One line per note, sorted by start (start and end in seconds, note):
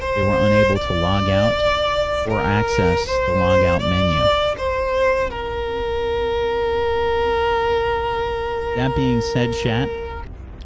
0.00 0.75 C5
0.75 2.27 D5
2.29 3.05 A#4
3.06 3.79 C5
3.79 4.55 D5
4.57 5.30 C5
5.30 10.23 A#4